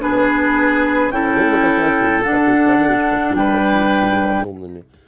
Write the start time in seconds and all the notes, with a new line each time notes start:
0.00 B3 D4 G#4 B4
1.09 C#4 E4 A4 G5
2.23 D4 F#5
3.35 G3 B4 G5